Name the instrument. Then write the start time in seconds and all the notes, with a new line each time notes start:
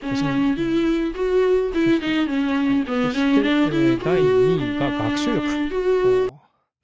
viola
0.02 C#4
0.56 E4
1.14 F#4
1.74 E4
2.01 D#4
2.26 C#4
2.87 B3
3.14 C#4
3.42 D4
3.71 E4
4.00 F#4
4.59 D4
5.70 F#4